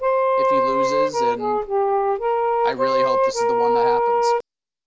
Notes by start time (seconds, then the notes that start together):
0.00 C5
1.11 A#4
1.36 G#4
1.65 G4
2.18 A#4
2.77 C5
3.32 A#4